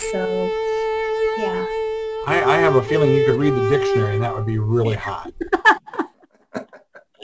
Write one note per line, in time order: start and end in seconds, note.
0.00 2.27 A4
2.27 2.84 G4
2.87 3.39 A4
3.39 4.54 G4